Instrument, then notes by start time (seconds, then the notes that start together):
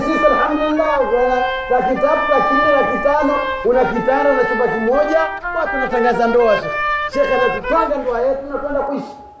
oboe
0.00 D5
0.49 D#5
0.75 C#5
0.99 C5
1.94 D5
3.17 C5
3.72 A#4
3.93 A4
4.91 G4
5.41 F4
5.64 G4
5.90 A4
6.12 A#4
6.38 C5
6.61 D5
7.11 C5
7.62 B4
7.75 A4